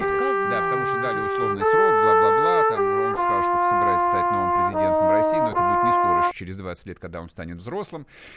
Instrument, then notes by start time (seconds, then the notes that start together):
trombone
0.00 G4
1.60 A4
2.75 G4
3.16 F4
4.72 D#4
5.54 F4